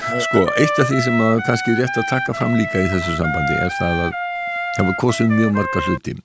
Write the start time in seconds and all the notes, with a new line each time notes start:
0.00 E5
0.45 D5
0.90 E5
1.37 F#5
1.85 G5
2.31 E5
3.22 F5
3.69 G5
4.11 F5
5.07 E5
5.29 D5
5.54 C5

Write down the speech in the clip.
Sko, eitt af því sem að kannski rétt að taka fram líka í þessu sambandi er það að það var kosuð mjög marga hluti.